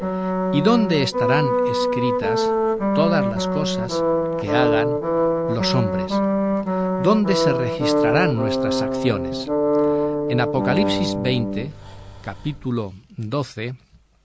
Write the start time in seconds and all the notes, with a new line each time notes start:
0.00 F#3
1.11 B3
2.21 A3
2.79 G3
3.33 F#3
3.87 E3
4.44 D3
5.00 E3
5.58 F#3
6.08 G3
6.64 F#3
7.23 E3
7.77 D3
8.34 C3
9.45 D3
10.54 G2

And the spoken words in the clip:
¿Y dónde estarán escritas todas las cosas que hagan los hombres? ¿Dónde se registrarán nuestras acciones? En Apocalipsis 20, capítulo 12,